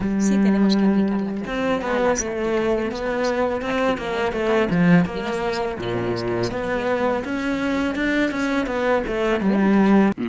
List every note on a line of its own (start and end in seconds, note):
0.00 1.44 G3
1.47 1.81 C4
1.81 2.18 B3
2.19 2.91 A3
2.91 3.61 B3
3.61 3.97 C4
3.97 4.32 A#3
4.32 4.68 A3
4.70 5.05 F3
5.05 5.77 A#3
5.78 6.51 A#2
6.51 7.23 B3
7.24 7.95 C#4
7.95 8.30 D4
8.30 8.66 C#4
8.66 9.02 B3
9.07 9.40 A3
9.40 10.12 G3